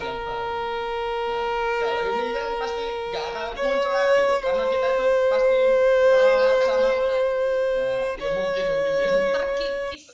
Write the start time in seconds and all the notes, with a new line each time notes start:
0.00 A#4
3.56 C#5
4.42 C5
8.20 C#5